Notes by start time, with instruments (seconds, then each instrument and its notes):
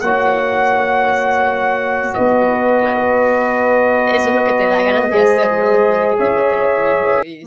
0.00 tuba A#3, trombone F#4, horn C#5, trumpet F#5
2.14 tuba B3, horn B4, trumpet D#5
5.10 tuba G#3, trombone G#4, horn C5
6.18 tuba C#4, horn C#5, trumpet E5